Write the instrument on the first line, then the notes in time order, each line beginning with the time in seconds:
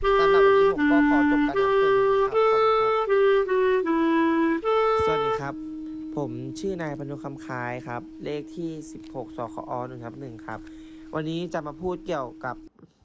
clarinet
0.02 G4
0.75 D4
1.53 G4
2.31 A4
3.07 G4
3.45 F#4
3.82 E4
4.62 A4
5.39 D#4